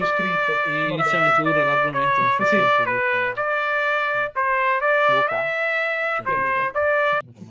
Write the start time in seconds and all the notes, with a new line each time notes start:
0.00 D5
0.97 E5
1.44 D5
1.93 C#5
2.39 D5
2.86 B4
3.36 D5
4.35 C5
4.80 D5
5.28 E5
6.25 C5
6.74 D5